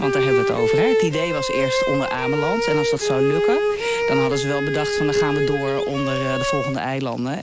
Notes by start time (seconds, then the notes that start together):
0.00 G4
0.56 A4
1.11 C5
2.16 A#4
3.00 G#4
3.78 A#4
4.30 G#4
5.93 C#5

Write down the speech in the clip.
want daar hebben we het over. Hè. Het idee was eerst onder Ameland. En als dat zou lukken, dan hadden ze wel bedacht... van dan gaan we door onder de volgende eilanden.